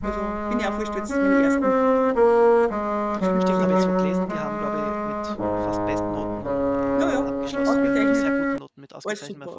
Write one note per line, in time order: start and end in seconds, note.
0.02 1.08 G#3
1.08 1.60 C#4
1.60 2.14 C4
2.15 2.68 A#3
2.70 3.19 G#3
3.19 4.27 F#3
4.28 5.35 G#3
5.38 6.43 G#2
6.43 7.50 C#3
7.51 8.58 C#4